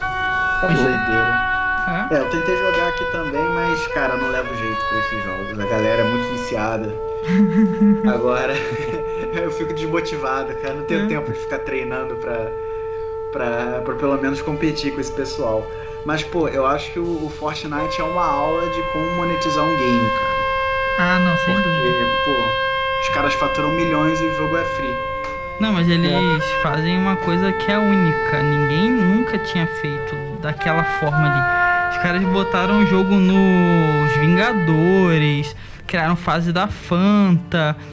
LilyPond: \new Staff \with { instrumentName = "oboe" } { \time 4/4 \tempo 4 = 54 fis'2 b'4 ais'8 b'8 | cis''4 b'4 a'2~ | a'1~ | a'1 |
c''1~ | c''2.~ c''8 ais'16 c''16 | a'2.~ a'8 g'8 | f'4 ais'4 a'2 | }